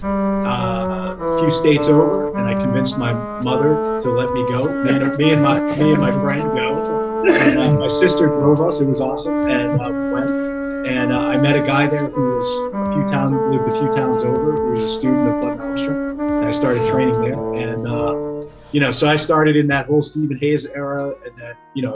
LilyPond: \new Staff \with { instrumentName = "bassoon" } { \time 4/4 \tempo 4 = 104 g4 fis4 e4 d4 | g4 gis4 a4 b4 | cis'4 d'4 g4 a4~ | a4 d2. |
d'4 cis'2 d'4~ | d'4 b4 g4 a4~ | a2 d'4 cis'4 | d'4 a4 a,4 d4 | }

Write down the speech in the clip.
uh, a few states over, and I convinced my mother to let me go. Me and, me and my me and my friend go. And, uh, my sister drove us. It was awesome, and uh, went. And uh, I met a guy there who was a few towns lived a few towns over, who was a student of Bud Malmstrom, and I started training there. And uh, you know, so I started in that whole Stephen Hayes era, and then you know,